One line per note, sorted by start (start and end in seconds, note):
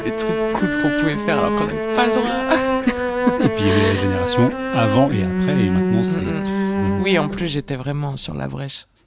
0.00 0.57 A3
0.58 1.12 D4
1.12 1.69 G#3
1.70 2.26 A3
2.28 2.84 C4
2.84 3.40 B3
3.41 3.95 A3
3.95 4.51 B3
4.51 5.08 C4
5.10 6.23 F#3
6.23 7.36 G3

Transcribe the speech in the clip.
les trucs cool qu'on pouvait faire alors qu'on n'avait pas le droit. Et puis il y a eu la génération avant et après et maintenant c'est... Mm, mm. voilà. Oui, en plus j'étais vraiment sur la brèche.